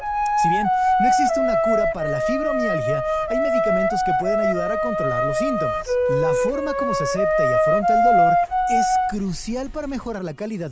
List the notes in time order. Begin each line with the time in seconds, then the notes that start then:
0.00 G#5
0.63 F#5
1.28 E5
1.97 D#5
3.27 E5
3.90 F#5
4.23 E5
4.53 D#5
5.86 B4
6.52 C#5
7.16 D#5
7.81 F5
8.48 F#5